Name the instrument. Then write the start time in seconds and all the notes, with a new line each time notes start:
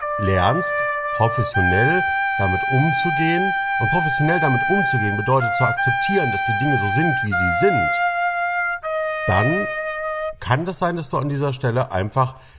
trumpet
0.00 D5
1.52 G5
5.39 F5
5.76 G5
7.30 F5
8.82 D#5